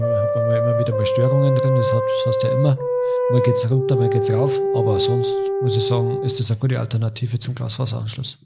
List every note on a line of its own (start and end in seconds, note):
0.00 0.91 D5
0.91 2.75 C5
2.76 3.68 B4
3.69 6.46 G4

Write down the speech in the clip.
Hat man immer wieder mal Störungen drin, das hat, das heißt ja immer, mal geht's runter, mal geht's rauf, aber sonst muss ich sagen, ist das eine gute Alternative zum Glasfaseranschluss.